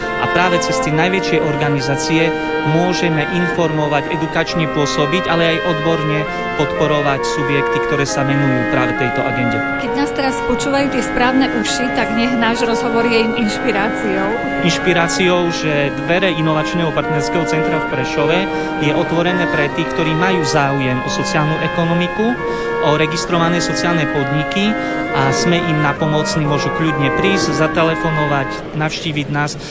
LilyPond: <<
  \new Staff \with { instrumentName = "trumpet" } { \time 4/4 \tempo 4 = 67 f''2 g''2 | ais''4 dis''2 f''8 dis''8 | cis''4 dis''4 f''4 fis''4~ | fis''4 f''4 fis''2 |
f''8 fis''8 gis''2 f''4 | g''4. ais''4. gis''4~ | gis''4 cis''4 dis''4 f''4~ | f''4 dis''8 cis''8 c''8 cis''8 c''4 | }
  \new Staff \with { instrumentName = "oboe" } { \time 4/4 c''4 ais'2.~ | ais'4 c''2. | ais'4 gis'2 ais'4 | gis'2 ais'4 gis'4~ |
gis'2 c''4 ais'4~ | ais'2 dis''4 c''4~ | c''4 ais'4 gis'2 | cis''8 c''8 ais'8 gis'8 g'4 gis'4 | }
  \new Staff \with { instrumentName = "cello" } { \time 4/4 f'8 c'8 d'4 dis'4. f'8 | g'2 gis'4 a'4 | f'4 dis'4 cis'2 | dis'4 cis'2 dis'4 |
cis'4 dis'2 d'4 | dis'4. f'8 g'4 f'4~ | f'2 dis'4 cis'8 dis'8 | f'4 ais4 dis'2 | }
  \new Staff \with { instrumentName = "bassoon" } { \time 4/4 a4 ais4 dis2 | dis'4 c'4 gis4 f4 | ais4 c'4 cis'4 ais4 | c'4 cis'4 ais4 c'4 |
cis'4 c'4 gis4 ais4 | dis4 dis'8 d'8 c'8 ais8 gis8 g8 | f4 ais4 c'4 cis'8 c'8 | ais8 gis8 g8 f8 dis4 gis4 | }
>>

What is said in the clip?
a práve cez tie najväčšie organizácie môžeme informovať, edukačne pôsobiť, ale aj odborne podporovať subjekty, ktoré sa venujú práve tejto agende. Keď nás teraz počúvajú tie správne uši, tak nech náš rozhovor je im inšpiráciou. Inšpiráciou, že dvere inovačného partnerského centra v Prešove je otvorené pre tých, ktorí majú záujem o sociálnu ekonomiku, o registrované sociálne podniky a sme im napomocní, môžu kľudne prísť, zatelefonovať, navštíviť nás